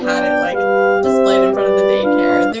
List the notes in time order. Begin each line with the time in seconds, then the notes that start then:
0.00 B3 D4 D5 G5
0.50 G3 G4 B4 F5
1.02 C4 C5 E5
1.51 G3 B4 D5
2.01 D4 F4 F5